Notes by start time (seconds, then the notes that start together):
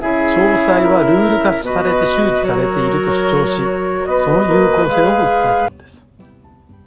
0.00 C#3 E4 G#4 E5
0.83 A#4
1.60 B2 F#4 B4 D#5
2.42 F#3 A#4 C#5
4.05 B3 B4 D#5
4.47 A#3
4.86 G#3 G#4 F5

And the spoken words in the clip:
詳細はルール化されて周知されていると主張しその有効性を訴えたんです。